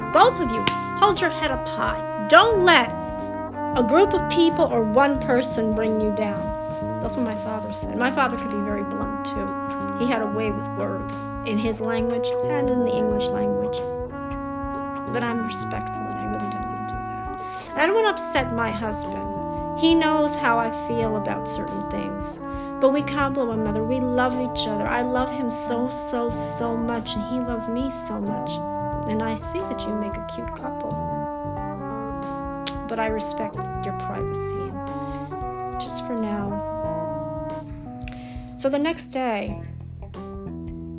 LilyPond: \new Staff \with { instrumentName = "trombone" } { \time 4/4 \tempo 4 = 51 f'4 dis'2 d'4 | dis'2. cis'4~ | cis'2 b2 | cis'4 fis'2 e'4 |
d'2. cis'4 | d'2. e'4 | d'4 e'4 d'4 cis'4 | d'8 fis'8 g'8 cis'8 fis'8 e'8 dis'4 | }